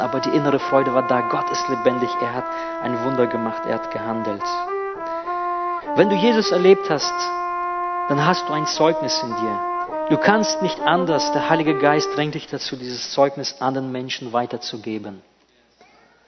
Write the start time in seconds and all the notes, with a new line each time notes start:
0.00 E4
0.59 F4
2.35 E4
4.39 F4
4.67 G4
4.96 E4
5.25 F4
5.84 D4
6.41 G4
7.00 F4
8.74 D#4
9.29 F4
9.90 D#4
10.78 D4
10.93 C4
11.06 D4
11.65 G4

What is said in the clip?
Aber die innere Freude war da. Gott ist lebendig. Er hat ein Wunder gemacht. Er hat gehandelt. Wenn du Jesus erlebt hast, dann hast du ein Zeugnis in dir. Du kannst nicht anders. Der Heilige Geist drängt dich dazu, dieses Zeugnis anderen Menschen weiterzugeben.